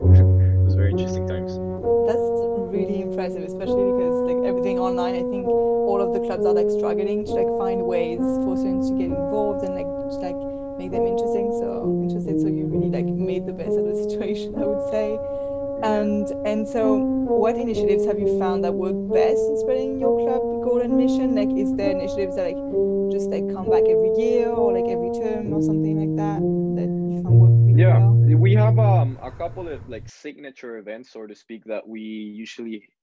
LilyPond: \new Staff \with { instrumentName = "tuba" } { \time 4/4 \tempo 4 = 66 fis,4 fis4 ais4 fis4 | b2 ais4 gis4 | ais4 c'4 cis'2 | ais4 f8 dis8 f8 fis8 gis4 |
cis'2~ cis'8 c'8 ais8 gis8 | g4 a4 ais4 c'4 | cis'4 g4 a4 ais4 | dis4 f4 ais,2 | }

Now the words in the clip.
it was very interesting times. That's really impressive, especially because like everything online, I think all of the clubs are like struggling to like find ways for students to get involved and like just, like make them interesting. So interested. So you really like made the best of the situation, I would say. Yeah. And and so what initiatives have you found that work best in spreading your club goal and mission? Like is there initiatives that like just like come back every year or like every term or something like that that you found work really yeah. well? we have um a couple of like signature events so to speak that we usually